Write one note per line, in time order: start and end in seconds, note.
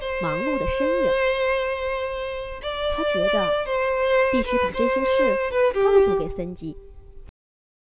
0.00 2.61 C5
2.62 3.65 D5
3.65 4.44 C5
4.45 4.71 B4
4.73 5.51 C5
5.51 5.74 B4
5.74 6.26 G4